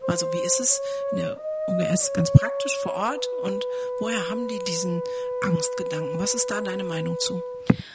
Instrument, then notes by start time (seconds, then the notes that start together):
horn
0.00 C5
0.67 C#5
1.36 D#5
2.01 C#5
3.04 B4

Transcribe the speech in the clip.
Also wie ist es in der OGS ganz praktisch vor Ort und woher haben die diesen Angstgedanken? Was ist da deine Meinung zu?